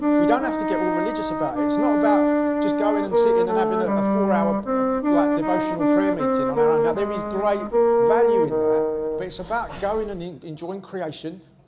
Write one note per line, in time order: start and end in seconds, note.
0.00 0.38 D4
0.39 1.53 D#4
1.53 3.07 D4
3.10 3.46 A#3
3.46 3.85 A3
3.85 4.62 G3
4.64 5.02 C4
5.02 5.40 D4
5.40 5.78 D#4
5.78 6.16 D4
6.18 6.54 C4
6.54 6.92 A#3
6.93 7.70 G#3
7.71 8.47 A#3
8.47 9.24 D#3